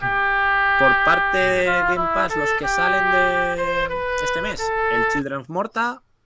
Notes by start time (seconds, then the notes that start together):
0.00 G4
1.65 F4
1.95 E4
2.29 A4
2.62 G4
3.57 C5
3.89 B4
4.58 A4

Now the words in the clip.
Por parte de Game Pass, los que salen de este mes, el Children of Morta,